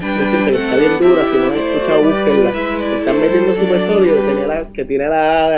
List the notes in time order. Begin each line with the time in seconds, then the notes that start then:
0.00 G3 D4 B4 G5
0.50 A3 C4 A4 F#5
0.77 B3 D4
1.01 C4 E4 G4 E5
1.28 B3
1.52 A3 C5 D5
1.78 F#4
2.00 G3 G4 B4
2.30 F4
2.53 G#3 E4 E5
2.79 D5
3.02 A3 A4 C5
3.29 G3
3.52 F#3 D4 D5
4.03 G3 G4 B4